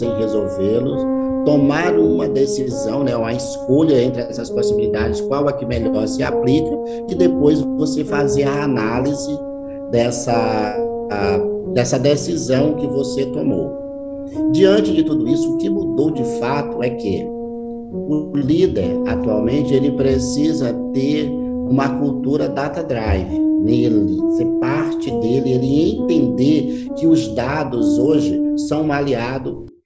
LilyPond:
\new Staff \with { instrumentName = "tuba" } { \time 4/4 \tempo 4 = 67 cis'4 c'4 gis4 cis'4~ | cis'4 gis4 cis'8 c'8 ais4 | c'4 gis4 cis'4. b8 | ais8 gis8 fis4 b4 cis'4 |
dis'4 e'4 ais2 | fis4 b2.~ | b4 cis'4 dis'4 e'4 | ais4 b4 cis'4 d'4 | }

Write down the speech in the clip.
em resolvê-los, tomar uma decisão, né, uma escolha entre essas possibilidades, qual a que melhor se aplica, e depois você fazer a análise dessa, dessa decisão que você tomou. Diante de tudo isso, o que mudou de fato é que o líder, atualmente, ele precisa ter uma cultura data drive nele, ser parte dele, ele entender que os dados hoje são um aliado